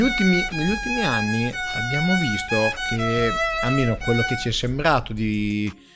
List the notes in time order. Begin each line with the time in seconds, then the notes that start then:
0.00 F#5
0.51 G#5
1.52 F#5
2.48 G#5
2.76 F#5
2.98 E5
4.00 F#5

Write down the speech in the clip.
ultimi, negli ultimi anni abbiamo visto che, almeno quello che ci è sembrato di,